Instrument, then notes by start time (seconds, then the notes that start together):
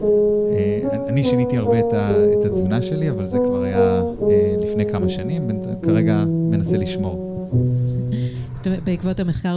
tuba
0.00 G#3
0.82 C#4
1.23 B3
1.64 A#3
2.08 G#3
2.50 F#3
3.31 B3
3.73 A#3
4.20 G#3
4.99 F#3
5.82 E3
6.68 F#3
7.52 B2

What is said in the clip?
אה, אני שיניתי הרבה את התזונה שלי, אבל זה כבר היה אה, לפני כמה שנים, כרגע מנסה לשמור. זאת אומרת, בעקבות המחקר